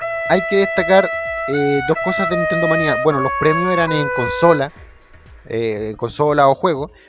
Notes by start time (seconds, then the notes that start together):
0.00 E5
1.53 F#5
1.94 E5
2.30 D#5
3.09 C#5
3.86 B4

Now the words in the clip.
hay que destacar dos cosas de Nintendo Manía. Bueno, los premios eran en consola, en consola o juego,